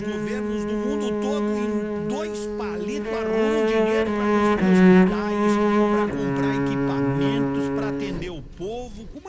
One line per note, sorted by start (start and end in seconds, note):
0.00 3.05 G#3
3.05 4.06 A3
4.06 4.57 G#3
4.60 5.07 F#3
5.07 6.09 G#3
6.10 8.14 C#3